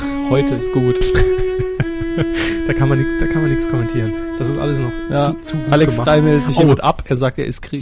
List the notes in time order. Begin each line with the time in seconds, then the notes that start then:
0.00 C#4
0.58 F#4
1.81 E4
5.44 D#4
6.04 B3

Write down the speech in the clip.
Heute ist gut. Da kann man nix, da kann man nichts kommentieren. Das ist alles noch Ja. zu, zu gut Alex gemacht. Krei meldet sich Oh. hiermit ab. Er sagt, er ist Krieg.